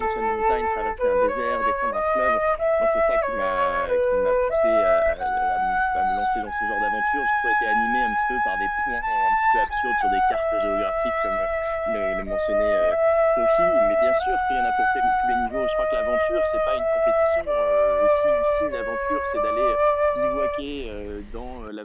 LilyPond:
\new Staff \with { instrumentName = "flute" } { \time 4/4 \tempo 4 = 93 a'4. b'8 cis''4 dis''4 | e''4 cis''4 b'4 e''4 | fis''2 gis''2~ | gis''2 a''4 gis''8 fis''8 |
e''2. dis''4 | e''2 fis''2 | dis''2 e''4 d''4~ | d''4 cis''4 d''2 | }